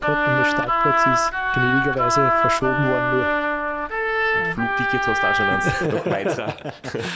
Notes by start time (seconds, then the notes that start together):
0.01 D4
0.66 E4
1.31 F#4
1.97 E4
2.60 D4
3.89 A4
4.57 G4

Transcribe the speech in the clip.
gehabt und mein Startplatz ist gnädigerweise verschoben worden nur. Und Flugtickets hast du auch schon eins noch weiter.